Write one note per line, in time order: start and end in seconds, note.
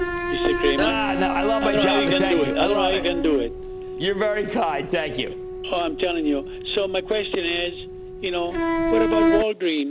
0.00 0.85 F4
0.85 3.42 C#4
3.42 8.54 F#4
8.54 9.40 E4